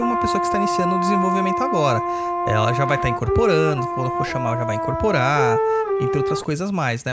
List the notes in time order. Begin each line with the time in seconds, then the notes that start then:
0.00 F4
3.26 G4
3.75 F4
4.28 E4
5.34 A4
5.87 G4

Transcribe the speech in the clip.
uma pessoa que está iniciando o desenvolvimento agora. Ela já vai estar incorporando, quando for chamar, já vai incorporar, entre outras coisas mais, né?